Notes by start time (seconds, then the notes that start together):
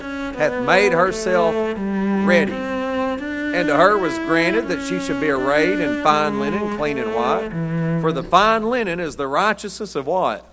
0.00 C#4
0.33 B3
1.08 A3
1.76 G3
2.50 C4
3.18 D4
3.92 E4
4.63 C#4
5.36 D4
6.07 G#3
6.79 A3
7.51 E3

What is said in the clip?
hath made herself ready. And to her was granted that she should be arrayed in fine linen, clean and white. For the fine linen is the righteousness of what?